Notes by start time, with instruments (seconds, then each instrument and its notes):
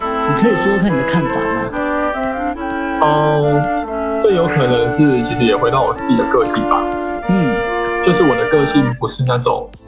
0.00 bassoon A3, clarinet C4, oboe E4, flute A4
0.40 bassoon F3, oboe A4
0.86 bassoon E3, clarinet E4, oboe G#4, flute B4
1.23 bassoon A3, oboe A4, flute C5
1.69 bassoon B3, clarinet D4, oboe G4, flute D5
2.13 clarinet C4, bassoon C4, flute E5
2.33 clarinet D4, flute F5
2.54 bassoon C#4, clarinet E4, oboe A4, flute G5
3.42 bassoon D4, clarinet D4, flute F5
3.82 bassoon A3, clarinet C#4, flute E5
4.26 bassoon D3, clarinet D4, flute F#5
5.49 bassoon D4
5.94 bassoon C#4, clarinet E4, flute A5
6.38 bassoon D4, clarinet F4, flute F5
7.21 bassoon A#3, clarinet A#4, oboe D5
7.66 clarinet F4
8.08 clarinet A#4
8.50 bassoon A3, flute G5
8.73 bassoon G3
8.84 flute A#5